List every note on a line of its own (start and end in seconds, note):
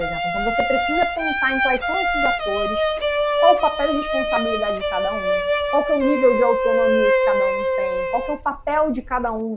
0.00 1.18 F5
1.18 1.78 G5
1.81 2.39 F5
2.39 2.99 D#5
3.01 3.59 D5
3.59 4.79 D#5
4.80 5.99 D5
5.99 8.39 C5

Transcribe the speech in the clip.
exemplo? Então, você precisa pensar em quais são esses atores, qual o papel e responsabilidade de cada um, qual que é o nível de autonomia que cada um tem, qual que é o papel de cada um,